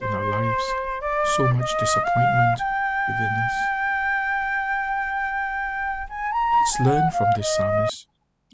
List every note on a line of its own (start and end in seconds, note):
0.00 1.01 C5
1.01 1.53 D5
1.58 2.04 D#5
2.04 2.56 F5
2.58 6.07 G5
6.09 6.32 G#5
6.32 6.70 A#5
6.71 6.84 G#5
6.84 7.10 F#5
7.11 7.37 F5
7.39 7.89 D#5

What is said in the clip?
in our lives, so much disappointment within us. Let's learn from this psalmist.